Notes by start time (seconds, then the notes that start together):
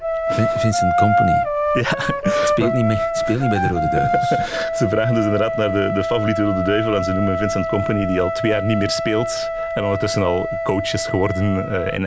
0.00 E5
0.71 F5
1.44 D5
1.84 C#5
2.22 D5
2.60 E5
3.40 F5
3.53 G5
3.73 F5
4.50 E5